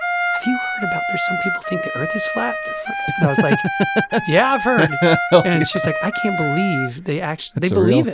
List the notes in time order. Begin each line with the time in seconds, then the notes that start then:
0.00 F5
0.41 F#5
0.80 F5
1.63 D#5
2.84 G5
3.26 G#5
3.66 G5
4.09 G#5
4.89 F5
5.28 F#5
5.70 D#5
6.11 F5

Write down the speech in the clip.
have you heard about there's some people think the earth is flat? And I was like, yeah, I've heard. Hell oh, and yeah. she's like, I can't believe they actually, That's they believe it.